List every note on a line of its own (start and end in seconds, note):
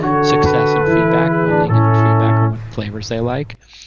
0.00 0.83 D3
0.00 0.85 F#4
0.00 1.27 A4
0.00 0.45 C#5
0.45 1.68 B4
0.85 1.69 E3
0.85 1.48 E4
1.27 1.69 G#4
1.48 1.69 D4
1.68 2.52 A2
1.68 2.54 C#4
1.68 2.55 E4
1.68 2.51 A4